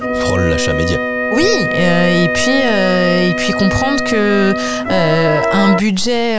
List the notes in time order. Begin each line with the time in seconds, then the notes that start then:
0.00 B3 F#4 B4 D#5
4.84 C#4 E4 E5
5.33 A#4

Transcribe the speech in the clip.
frôle l'achat média. Oui, euh, et puis euh, et puis comprendre que euh, un budget,